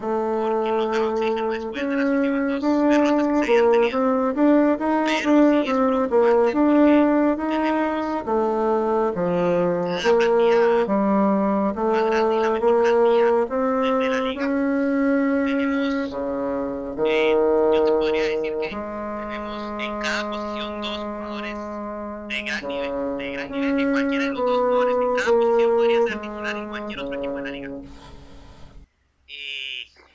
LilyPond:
\new Staff \with { instrumentName = "bassoon" } { \time 4/4 \tempo 4 = 69 a2 cis'4 d'4 | ais8 c'8 d'8 dis'8 d'8 c'8 ais8 d'8~ | d'8 dis'4 a4 f4 ais8~ | ais8 g4 a4 ais4 c'8~ |
c'8 cis'2 cis4 dis8~ | dis4. gis2~ gis8~ | gis2 cis4 cis'4 | b4 ais4 gis4 cis4 | }